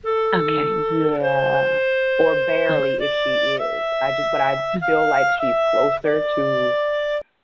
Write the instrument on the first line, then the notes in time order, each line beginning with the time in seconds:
clarinet
0.03 A4
1.20 C5
2.99 D5
3.58 E5
4.80 F5
5.38 E5
6.03 D5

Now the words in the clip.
Okay. Yeah. Or barely if she is. I just but I feel like she's closer to